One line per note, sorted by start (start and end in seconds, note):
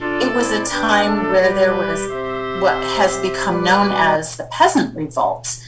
0.00 0.33 D4
0.00 0.32 F4
0.00 0.69 A4
0.00 2.09 D5
0.33 0.67 C4
0.33 0.68 E4
0.70 1.05 B3
0.70 1.38 D4
0.70 1.05 G4
1.05 1.40 A3
1.05 1.40 A4
1.38 2.10 G3
1.38 3.82 G4
1.38 2.08 B4
2.08 3.50 C4
2.08 3.48 C5
2.08 3.48 E5
3.48 4.16 G3
3.48 4.16 B4
3.48 4.16 D5
3.82 4.16 F#4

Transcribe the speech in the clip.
it was a time where there was what has become known as the peasant revolt.